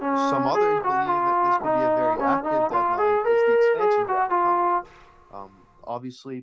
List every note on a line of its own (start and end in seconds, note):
0.00 0.54 C#4
0.54 0.81 G#4
0.83 1.06 F#4
1.06 1.60 F4
1.63 2.17 D#4
2.19 2.43 C#4
2.43 2.70 D#4
2.72 2.98 F4
2.98 3.24 G#4
3.24 3.78 A#4
3.78 4.05 G#4
4.08 4.29 F#4
4.29 4.84 F4